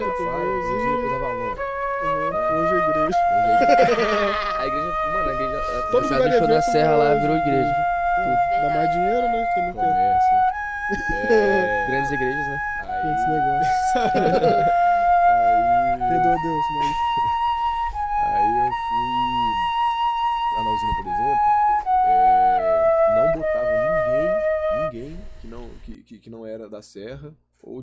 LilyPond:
\new Staff \with { instrumentName = "flute" } { \time 4/4 \tempo 4 = 77 b'2 cis''4 dis''4 | f''4 dis''2. | f''1~ | f''8 fis''4 gis''2~ gis''8~ |
gis''8 fis''2 f''4.~ | f''8 fis''8 ais''2 gis''4 | ais''2. gis''4 | fis''4 e''4 dis''2 | }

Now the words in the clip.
Era depois fábrica, depois Usina, depois usina. Avalon. Aham, né? Hoje é igreja. Hoje é A igreja, mano, a igreja. A, Todo lugar do show de da evento Serra lá virou igreja. É, Tudo. Dá Verdade, mais dinheiro, verdade. né? Quem não quer. comércio. É, Grandes igrejas, né? aí, Esse negócio. aí, eu Perdoa Deus, mas. Aí eu fui lá na usina, por exemplo, é, não botavam ninguém, ninguém que não, que, que, que não era da Serra ou